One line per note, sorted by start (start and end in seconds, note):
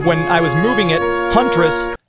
0.00 0.98 C#3
0.00 1.96 F4
0.00 0.97 G#4
0.00 1.96 C#5
0.98 1.95 A#3
0.98 1.96 A#4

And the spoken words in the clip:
when I was moving it, Huntress